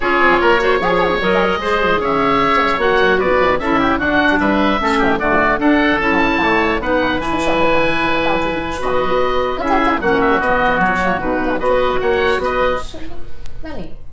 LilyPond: <<
  \new Staff \with { instrumentName = "oboe" } { \time 4/4 \tempo 4 = 150 cis''2. dis''4~ | dis''4 e''2 fis''4 | d''4 e''4 fis''4 e''4~ | e''4 d''4 fis''4 a''4~ |
a''4 fis''4 gis''2~ | gis''2 dis''2 | e''4 fis''8 e''8 dis''4 cis''4 | b'4 dis''4 fis''4 dis''4 | }
  \new Staff \with { instrumentName = "oboe" } { \time 4/4 gis'4 ais'8 c''8 cis''2 | c''4 cis''2. | b'4 a'8 g'8 fis'4 b'4 | a'8 g'8 fis'4 a'2 |
cis''4 b'2.~ | b'1 | gis'4 fis'2.~ | fis'4 b'4 cis''4 b'4 | }
  \new Staff \with { instrumentName = "clarinet" } { \time 4/4 f'4. fis'8 gis'4 ais'4 | gis'2. fis'4~ | fis'4 e'4 d'2 | cis'4 a4 d'4 e'4~ |
e'4 dis'4 e'2~ | e'2 fis'2 | e'4 cis'4 b4. ais8 | dis'4 fis'2. | }
  \new Staff \with { instrumentName = "bassoon" } { \time 4/4 cis'8 c'8 ais4 f4 fis4 | gis4 cis'2 ais4 | b4 cis'4 d'4 g4 | a4 d4 d'4 cis'4 |
a4 b4 e2~ | e2 b2 | cis'4 ais4 b4 fis4 | b,4 b4 ais4 b4 | }
>>